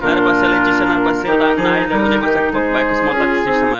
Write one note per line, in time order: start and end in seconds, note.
0.00 1.25 A#2
0.00 1.26 D4
0.00 1.25 F4
0.00 2.50 A#4
1.26 1.56 D#3
1.26 3.14 D#4
1.26 1.56 G4
1.56 1.88 F3
1.56 1.87 G#4
1.90 2.23 G3
1.90 2.21 A#4
2.21 2.52 D#3
2.21 2.52 G4
2.52 3.10 G#3
2.52 3.75 G#4
2.52 3.12 C5
3.10 3.41 C#4
3.10 3.47 F4
3.10 3.75 G#4
3.45 3.75 C4
3.45 3.75 D#4